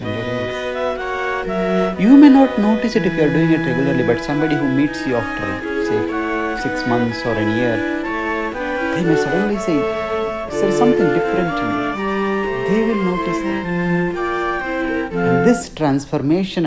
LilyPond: <<
  \new Staff \with { instrumentName = "clarinet" } { \time 4/4 \tempo 4 = 123 dis''4. e''8 fis''4 e''4 | dis''2 gis''2~ | gis''4 fis''8 gis''2~ gis''8~ | gis''8 fis''2 gis''4.~ |
gis''8 a''4 g''4 fis''4 e''8~ | e''4. d''4 f''4.~ | f''8 ais''2 c'''4 ais''8 | a''4 g''2 f''4 | }
  \new Staff \with { instrumentName = "viola" } { \time 4/4 b'2 cis''4 ais'4 | b'1~ | b'2~ b'8 dis''4 gis'8~ | gis'8 cis''4 b'2~ b'8~ |
b'8 cis''4 b'4 a'8 b'8 cis''8~ | cis''4. a'2 d''8~ | d''4. c''2~ c''8~ | c''4 d''4 c''8 ais'8 a'4 | }
  \new Staff \with { instrumentName = "viola" } { \time 4/4 fis'1~ | fis'2 e'2~ | e'2~ e'8 dis'4 e'8~ | e'4. dis'4 e'4.~ |
e'4. d'8 e'8 fis'8 gis'8 a'8~ | a'4. f'4. e'8 d'8~ | d'8 g'2~ g'8 e'4 | f'2 e'4 c'4 | }
  \new Staff \with { instrumentName = "cello" } { \time 4/4 b,4 b4 ais4 fis4 | b2 e2~ | e8 e'4. dis'8 cis'8 c'8 cis'8 | b8 a4 b4 e'4 d'8~ |
d'8 a4 b8 cis'8 d'4 a8~ | a4. d4 d'8 c'8 ais8 | a8 g4 a4 ais8 a8 g8 | f4 ais4 c'4 f4 | }
>>